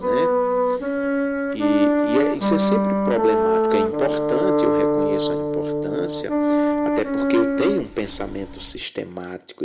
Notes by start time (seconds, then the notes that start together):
0.00 B3
0.79 C#4
1.58 D4
2.40 G3
3.15 A3
3.90 D3
6.28 D4
7.02 C#4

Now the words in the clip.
né, e, e é, isso é sempre problemático. É importante, eu reconheço a importância, até porque eu tenho um pensamento sistemático,